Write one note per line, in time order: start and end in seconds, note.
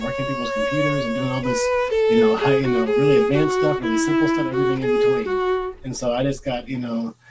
0.00 1.43 C#5
1.43 1.90 B4
1.90 2.38 A4
2.39 2.63 G#4
2.64 2.86 F#4
2.86 3.33 G#4
3.33 3.81 F#4
3.82 4.53 E4
4.53 4.77 F#4
4.81 5.25 G#4
5.25 5.73 F#4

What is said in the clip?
working people's computers and doing all this, you know, high, you know, really advanced stuff, really simple stuff, everything in between. And so I just got, you know,